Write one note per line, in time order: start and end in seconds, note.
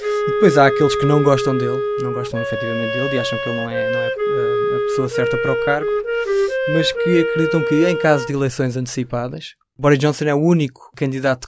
0.00 2.31 G#4
2.32 3.70 C#5
3.70 4.16 C5
4.16 5.08 G#4
5.10 5.78 A#4
5.78 6.01 G#4
6.04 6.25 A#4
6.25 6.48 G4
6.48 6.94 C5
6.94 8.33 A#4